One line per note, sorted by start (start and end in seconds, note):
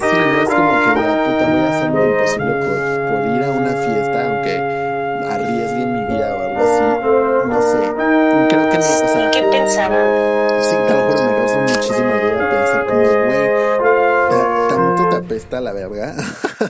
0.00 0.48 D#4
0.00 0.47 G4
0.00 1.89 A#4
0.00 0.49 D#5
0.48 0.95 D4
0.48 0.96 F4
0.48 0.95 F5
0.95 1.43 D#4
0.95 2.38 D#4
0.95 1.91 G5
1.44 1.91 D#3
1.91 2.38 G#3
1.91 2.39 C5
1.91 2.38 D#5
2.38 6.07 C#3
2.38 6.54 C#4
2.38 6.55 G#4
2.38 7.98 F5
6.09 6.55 C#4
6.54 7.03 A#3
6.54 7.00 D4
6.54 7.02 A#4
7.00 7.50 A3
7.00 7.48 C4
7.00 7.47 C5
7.47 7.97 A#3
7.47 7.95 D4
7.47 9.85 A#4
7.95 11.88 D#4
7.95 9.40 D#4
7.95 9.40 G5
9.40 9.84 G3
9.40 9.88 A#5
9.84 12.34 G#3
9.84 12.39 C5
9.84 11.88 G#5
11.88 13.78 G#4
11.88 12.36 D#5
12.38 12.86 C#4
12.38 12.85 C#5
12.38 12.86 F5
12.85 13.80 G#3
12.85 14.52 C5
12.85 13.83 D#5
13.78 14.27 A3
13.78 15.21 F4
13.78 14.30 F5
14.27 14.75 A#3
14.27 14.77 C#5
14.54 15.00 A#4
14.75 15.23 F3
14.75 15.24 C5
15.00 15.23 A4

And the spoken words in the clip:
Sí, no es como que diga, puta, voy a hacer lo imposible por, por ir a una fiesta, aunque arriesgue mi vida o algo así, no sé, creo que no, o sea. ¿Qué pensarán? Sí, te lo juro, me causa muchísima duda pensar como, güey, tanto te apesta la verga.